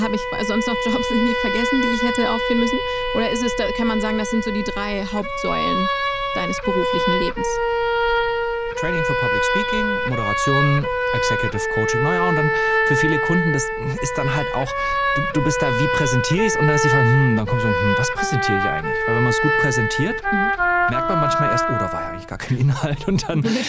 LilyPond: \new Staff \with { instrumentName = "oboe" } { \time 4/4 \tempo 4 = 86 b'1~ | b'2.~ b'8 cis''8~ | cis''4. b'4 ais'4.~ | ais'8 b'2 cis''4 b'8~ |
b'8 a'2.~ a'8 | b'4 cis''4 b'4. a'8~ | a'4 b'4 g'4 a'4~ | a'4 g'8 f'8 e'2 | }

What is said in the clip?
habe ich sonst noch Jobs irgendwie vergessen, die ich hätte aufführen müssen? Oder ist es, da kann man sagen, das sind so die drei Hauptsäulen deines beruflichen Lebens? Training für Public Speaking, Moderation, Executive Coaching. Naja, und dann für viele Kunden, das ist dann halt auch, du, du bist da, wie präsentiere ich es? Und dann ist die Frage, hm, dann kommt so, hm, was präsentiere ich eigentlich? Weil wenn man es gut präsentiert, Mhm. merkt man manchmal erst, oh, da war ja eigentlich gar kein Inhalt. Und dann